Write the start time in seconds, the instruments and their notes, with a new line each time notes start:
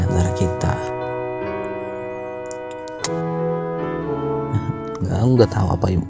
0.00 double bass B2, trombone D#4, saxophone F#4, clarinet B4
3.00 double bass E3, trombone B3, saxophone E4, clarinet G#4
4.03 double bass C#3, trombone A3, clarinet A4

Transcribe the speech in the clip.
antara kita. Nggak nggak tahu apa ibu,